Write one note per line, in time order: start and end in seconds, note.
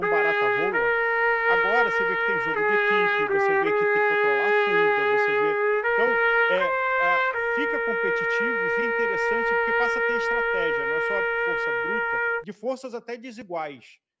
0.02 0.73 G#4
0.73 2.55 A#4
2.55 3.29 G#4
3.29 3.64 G4
3.64 5.83 G#4
5.83 6.57 A#4
6.60 7.33 C5
7.34 12.44 A#4